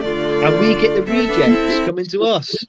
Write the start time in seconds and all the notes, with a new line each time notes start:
0.00 D3 A3 F4 D5
1.05 A3 C4 A4 E5
1.27 B3 D4
1.50 C4 E4